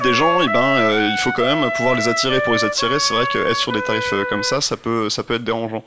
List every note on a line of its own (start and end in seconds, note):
0.00 0.46 C#5
0.46 0.91 E5
0.91 1.38 F#5
1.38 2.28 E5
2.28 2.74 D5
2.77 3.68 C#5
3.68 4.60 B4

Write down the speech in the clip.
des gens, eh ben, euh, il faut quand même pouvoir les attirer. Pour les attirer, c'est vrai que être sur des tarifs euh, comme ça, ça peut, ça peut être dérangeant.